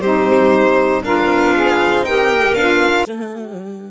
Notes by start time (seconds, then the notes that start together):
0.00 C4 D#4 G4 C5
1.02 D4 F4 A#4 F5
1.54 G#4
2.01 D#4 G4 A#4 G5
2.54 D4 F4 F5